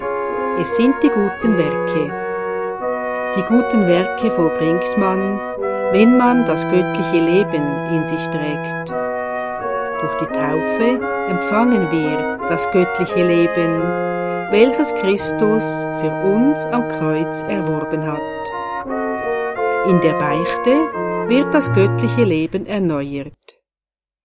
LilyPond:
<<
  \new Staff \with { instrumentName = "trumpet" } { \time 4/4 \tempo 4 = 86 cis''1 | dis''4 fis''4 dis''2 | e''4 g''4.~ g''16 gis''4~ gis''16~ | gis''8. dis''4 cis''4 dis''4 f''16~ |
f''8. fis''4 f''4 dis''4 f''16~ | f''4.~ f''16 g''2~ g''16~ | g''2 ais''4 dis''4 | f''8 dis''8 cis''4 c''8 ais'4. | }
  \new Staff \with { instrumentName = "horn" } { \time 4/4 gis'4 ais'4 b'4 ais'4 | b'4 cis''4 b'2~ | b'1~ | b'4.~ b'16 cis''4 gis'4~ gis'16~ |
gis'8. ais'4 gis'8 ais'8 c''4~ c''16~ | c''8. ais'2.~ ais'16~ | ais'2. a'8 ais'8 | c''4. ais'8 a'4 f'4 | }
  \new Staff \with { instrumentName = "trombone" } { \time 4/4 f'4. fis'8 gis'4 fis'4~ | fis'1 | b4 e'2.~ | e'8. fis'4. e'8 dis'4 cis'16~ |
cis'4~ cis'16 dis'8 f'8 fis'8 gis'4~ gis'16~ | gis'8. d'4 dis'2~ dis'16~ | dis'2~ dis'8 f'8 fis'4 | f'2 dis'8 cis'4. | }
  \new Staff \with { instrumentName = "tuba" } { \time 4/4 cis'8 c'8 ais4 f4 fis4 | b4 ais4 b2 | g8 fis8 e2.~ | e8. b4 ais4 c'4 cis'16~ |
cis'8. ais8 c'8 cis'4 gis4 f16~ | f8. ais4 dis2~ dis16~ | dis4 dis'4 cis'4 c'8 ais8 | a8 f8 ais4 f4 ais,4 | }
>>